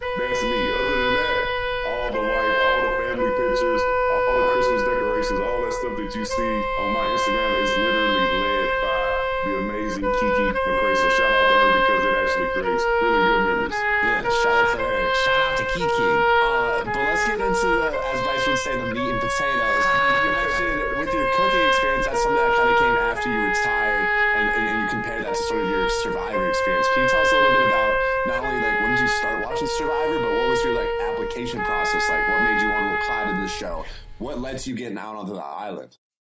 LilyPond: \new Staff \with { instrumentName = "oboe" } { \time 4/4 \tempo 4 = 57 b'2 c''4 b'4~ | b'2 c''2~ | c''4. b'8 c''2 | ais'4 gis'8 ais'8 c''4 ais'4 |
gis'8 ais'8 c''4 cis''2 | c''4 ais'4 gis'2 | ais'4 c''2 gis'4 | ais'2 gis'2 | }